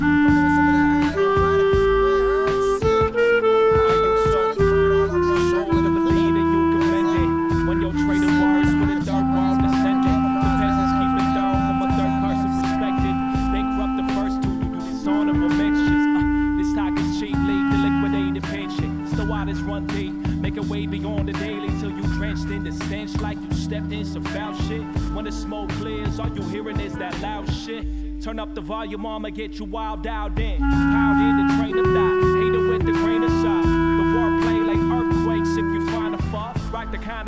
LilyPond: \new Staff \with { instrumentName = "clarinet" } { \time 4/4 \tempo 4 = 53 d'4 g'4. a'16 ais'16 a'4 | g'8 f'8 e'2 d'4 | c'1~ | c'4~ c'16 d'2 cis'8.~ |
cis'16 d'2.~ d'8.~ | d'1~ | d'2. cis'4 | fis'4 e'2. | }